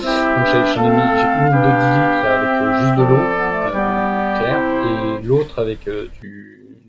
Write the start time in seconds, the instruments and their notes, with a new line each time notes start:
0.00 bassoon C4, clarinet E4, oboe G4, flute E5
0.38 bassoon B3, clarinet D4
0.74 bassoon A3, clarinet C4, oboe A4, flute F5
1.50 bassoon B3, clarinet D4, oboe G4
2.23 clarinet C4, bassoon C4, flute E5
2.96 bassoon F3, oboe A4, flute D5
3.35 clarinet B3
3.51 clarinet A3
3.72 bassoon G3, clarinet B3, oboe G4
4.45 bassoon C3, clarinet E4, flute C5